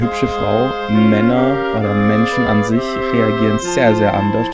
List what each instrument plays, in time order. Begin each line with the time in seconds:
0.00 bassoon G#3, clarinet G#4, oboe C5, flute F5
0.91 bassoon C#4, clarinet F4
1.34 clarinet G4, oboe A#4
1.80 bassoon C4, clarinet G#4, oboe D5
2.29 bassoon B3
2.70 bassoon C4, clarinet G4, oboe C5, flute E5
3.61 bassoon F3, clarinet F4, flute A5
4.11 clarinet E4